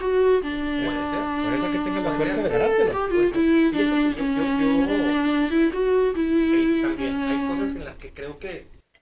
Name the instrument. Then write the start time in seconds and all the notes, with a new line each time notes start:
viola
0.00 F#4
0.42 D4
2.49 A4
2.93 G4
3.10 F4
3.34 E4
3.73 D4
4.17 C#4
4.88 D4
5.50 E4
5.73 F#4
6.15 E4
6.97 C#4